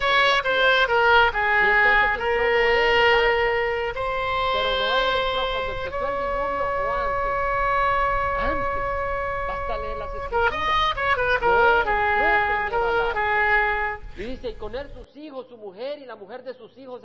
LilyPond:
\new Staff \with { instrumentName = "oboe" } { \time 4/4 \tempo 4 = 137 cis''4 c''4 ais'4 gis'4~ | gis'4 ais'2.~ | ais'4 c''2.~ | c''4. cis''2~ cis''8~ |
cis''1~ | cis''2.~ cis''8 ais'8 | dis''4 cis''8 b'8 ais'4 gis'4~ | gis'4 ais'4 gis'2 | }